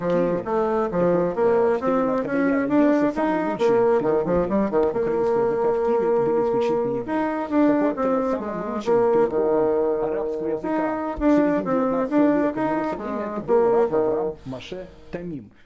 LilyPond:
\new Staff \with { instrumentName = "bassoon" } { \time 4/4 \tempo 4 = 134 f4 a4 f4 ais4 | c'4 cis'4 d'4 dis'4 | ais4 dis8 f8 g8 dis8 ais4~ | ais2.~ ais8. dis'16~ |
dis'8. d'4 c'4 gis4 ais16~ | ais8. dis2. dis'16~ | dis'4 d'4 c'4 d'4 | dis'4 gis4 ais4 dis4 | }